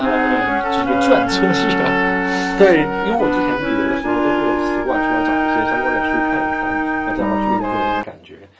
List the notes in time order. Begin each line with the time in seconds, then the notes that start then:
0.00 C4 D#4 G#4 F#5
0.41 C#4
0.63 A4
0.85 C#3 B4 F5
1.26 F#3 A4 F#5
2.74 A#4
3.16 B3 D4 B4
3.59 C#4 E4 G#5
4.02 D4 F4 A#4
4.86 D#4 G5
7.18 G3 A#5
7.60 G#3 C5 G#5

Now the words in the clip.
嗯，这个眷村是吧？对，因为我之前旅游的时候都会有习惯说要找一些相关的书看一看，然后这样的话去那边会有一些感觉。